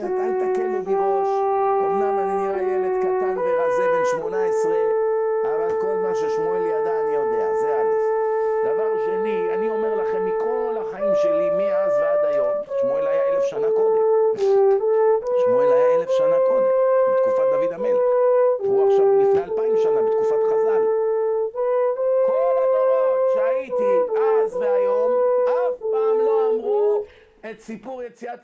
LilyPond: \new Staff \with { instrumentName = "horn" } { \time 4/4 \tempo 4 = 71 fis'4 g'2 fis'4 | b'4 a'2.~ | a'1~ | a'4 d''2 cis''4 |
a'4 g'8 a'8 b'4 c''4~ | c''4 b'4 g'4 a'4~ | a'4. b'8 c''2 | b'8 a'8 b'4. a'4 gis'8 | }